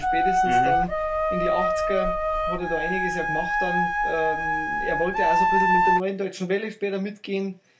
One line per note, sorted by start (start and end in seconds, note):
0.00 0.86 F#5
0.87 2.58 D#5
2.58 5.13 G#5
5.13 5.99 A5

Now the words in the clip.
Spätestens Mhm. dann in die 80er hat er da einiges ja gemacht dann. Ähm, er wollte auch so ein bisschen mit der neuen deutschen Welle später mitgehen,